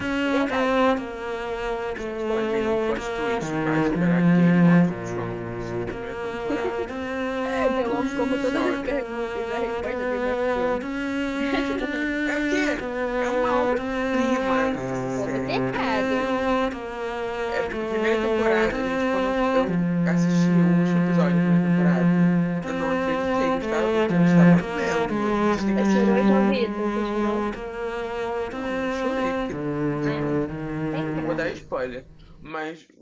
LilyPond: \new Staff \with { instrumentName = "cello" } { \time 4/4 \tempo 4 = 61 cis'8 c'8 ais4 a4 ais8 dis8 | f4 ais,4 ais4 c'4 | cis'4 ais4 b4 cis'4 | d'4 b4 c'4 c4 |
c'4 ais4 a4 c'4 | f2. c'4 | a8 f8 ais8 gis8 g4 gis4 | ais4 c'4 d4 dis4 | }